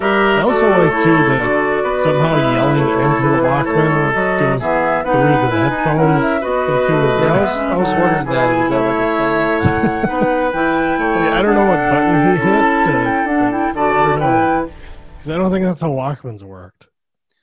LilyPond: <<
  \new Staff \with { instrumentName = "flute" } { \time 4/4 \tempo 4 = 131 e''4 d''4 cis''4 d''4~ | d''4 e''4 cis''4 b'4 | cis''4 dis''4 e''4 fis''4 | gis''4 fis''8 e''8 dis''2 |
e''4 fis''4 gis''4 e''4~ | e''4 fis''2 g''4~ | g''4 fis''4. g''8 a''4~ | a''8 g''8 fis''8 g''8 a''4 g''4 | }
  \new Staff \with { instrumentName = "oboe" } { \time 4/4 ais'4 a'2. | b'2~ b'8 a'4 gis'8 | a'2 gis'4 b'4~ | b'4 ais'4 b'2~ |
b'4 a'4 gis'4 cis''4~ | cis''2 b'2 | cis''4 a'2.~ | a'2 d''4 b'4 | }
  \new Staff \with { instrumentName = "clarinet" } { \time 4/4 g'4 fis'4 e'4 fis'4~ | fis'4 e'2.~ | e'4 fis'4 b4 dis'4 | e'8 dis'8 e'4 fis'2 |
b8 cis'8 dis'4 e'2~ | e'2 dis'4 e'4~ | e'4 d'2 e'4~ | e'4 d'8 e'8 fis'4 e'4 | }
  \new Staff \with { instrumentName = "bassoon" } { \time 4/4 g4 a2 d4 | b4 gis4 a4 e4 | a8 gis8 fis4 e4 b4 | e'8 dis'8 cis'4 b4 a4 |
gis4 fis4 e4 a4~ | a2 b4 e4 | a4 d'2 cis'4~ | cis'4 d'4 d4 e4 | }
>>